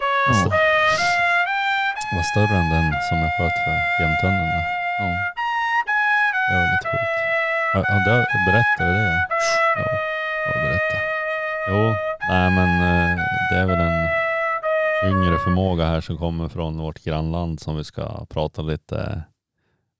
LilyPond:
\new Staff \with { instrumentName = "trumpet" } { \time 4/4 \tempo 4 = 123 cis''4 dis''4 f''4 g''4 | gis''2 f''2~ | f''2. ais''4 | gis''4 fis''4 e''2 |
fis''4 gis''4 fis''4 e''4 | dis''1~ | dis''4 gis''2 fis''4 | e''2 dis''4 cis''4 | }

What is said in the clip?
Ja. Var större än den som jag sköt för jämtönden där. ja. Det var lite sjukt. Ja, har du berättat vi det? Ja, ja berätta. Jo, nej men eh, det är väl en yngre förmåga här som kommer från vårt grannland som vi ska prata lite